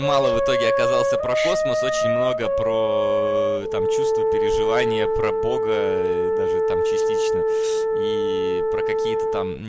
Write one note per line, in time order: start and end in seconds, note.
0.00 1.19 C#5
1.19 2.39 D#5
2.41 3.61 C#5
3.61 9.61 A4